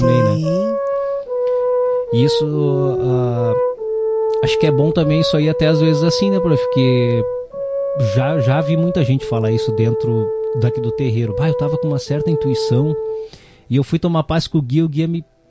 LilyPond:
\new Staff \with { instrumentName = "horn" } { \time 4/4 \tempo 4 = 144 c''4 cis''2 b'4~ | b'4 ais'4 fis'2 | b'4 a'2. | cis''4 b'2.~ |
b'2 cis''2~ | cis''2 a'2~ | a'2. b'4~ | b'4 a'2. | }